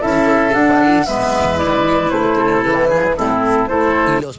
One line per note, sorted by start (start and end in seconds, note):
0.00 0.53 C#4
0.00 0.51 E4
0.00 1.06 A4
0.00 0.54 E5
0.51 1.04 D4
0.51 1.06 D4
0.51 1.05 F#5
1.05 2.10 G#3
1.05 1.55 B3
1.05 2.38 B4
1.05 1.58 E5
1.55 3.13 E4
1.55 2.10 D5
2.10 2.63 A3
2.10 2.62 C5
2.38 2.89 A4
2.63 3.17 E3
2.63 3.16 B4
2.89 3.15 G#4
3.16 3.69 A2
3.16 3.69 C4
3.16 3.69 E4
3.16 3.67 A4
3.67 4.20 A3
3.67 4.20 E4
3.67 4.20 A4
3.67 4.20 C5